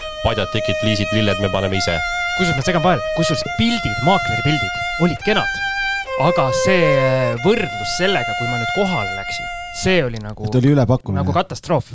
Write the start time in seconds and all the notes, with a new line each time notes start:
0.00 D#5
1.73 F5
2.62 D#5
3.44 F5
5.21 G5
6.05 C5
7.37 F5